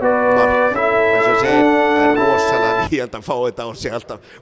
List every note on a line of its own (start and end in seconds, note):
0.00 0.71 B3
0.00 0.71 F#4
0.00 0.73 B4
0.00 0.75 D5
0.71 1.42 C#4
0.71 1.46 E4
0.71 2.87 A4
0.71 1.44 E5
1.44 2.15 D4
1.44 2.17 D4
1.44 2.15 F#5
2.15 2.87 C#4
2.15 2.87 E4
2.15 2.87 A5